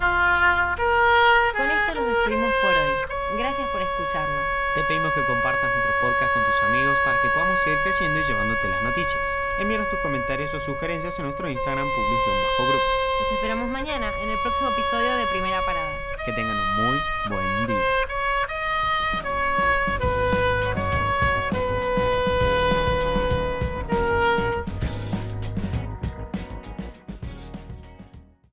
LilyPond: \new Staff \with { instrumentName = "oboe" } { \time 4/4 \tempo 4 = 78 f'4 ais'4 gis'8 ais'8 c''4 | cis''1~ | cis''1~ | cis''2. c''4~ |
c''2 cis''2~ | cis''4 dis''4. cis''8 c''8 cis''8 | dis''4 cis''4 b'4 cis''4 | b'2. ais'4 | }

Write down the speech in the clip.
Con esto los despedimos por hoy. Gracias por escucharnos. Te pedimos que compartas nuestro podcast con tus amigos para que podamos seguir creciendo y llevándote las noticias. Envíanos tus comentarios o sugerencias en nuestro Instagram publius-group. Los esperamos mañana en el próximo episodio de Primera Parada. Que tengan un muy buen día.